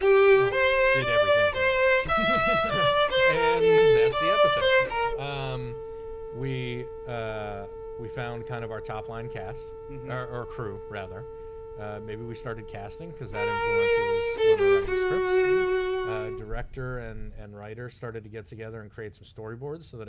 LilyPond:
\new Staff \with { instrumentName = "violin" } { \time 4/4 \tempo 4 = 117 g'4 c''4 d''4 c''4 | e''4~ e''16 d''8. c''8 ais'8 a'4 | d''4 c''8 ais'8 a'2~ | a'1~ |
a'1~ | a'1~ | a'2 ais'2 | a'8 g'8 fis'2. | }